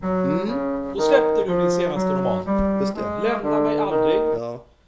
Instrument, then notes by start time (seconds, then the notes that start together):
bassoon
0.02 F#3
0.46 C#3
0.97 D#3
1.46 F3
1.94 F#3
2.45 G3
2.94 G#3
3.42 D3
3.88 D#3